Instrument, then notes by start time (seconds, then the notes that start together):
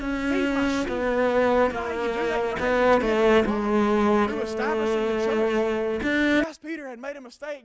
cello
0.00 C#4
0.88 B3
1.70 A#3
2.59 B3
3.01 A3
3.45 G#3
4.29 A3
6.02 D4